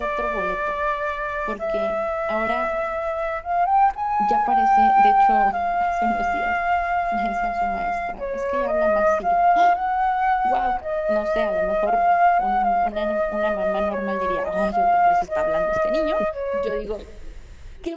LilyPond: \new Staff \with { instrumentName = "flute" } { \time 4/4 \tempo 4 = 114 d''2. e''4~ | e''2~ e''8 f''8 g''8 gis''8~ | gis''8 g''2 f''4.~ | f''2.~ f''8 cis''8~ |
cis''8 dis''4 f''4 fis''4.~ | fis''8 dis''2 f''4 fis''8 | f''8 dis''2 cis''4 dis''8 | f''4 dis''2 cis''4 | }